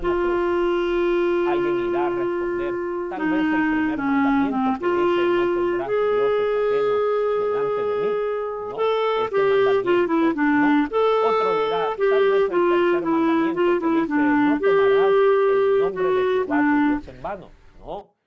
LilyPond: \new Staff \with { instrumentName = "clarinet" } { \time 4/4 \tempo 4 = 113 f'1~ | f'2 dis'4. cis'8~ | cis'8 c'8 f'2 gis'4~ | gis'1~ |
gis'8 a'4 g'4 f'8 e'8 d'8~ | d'8 a'2 g'4 f'8~ | f'8 e'4 f'8 e'8 d'4 g'8~ | g'2 fis'4 d'4 | }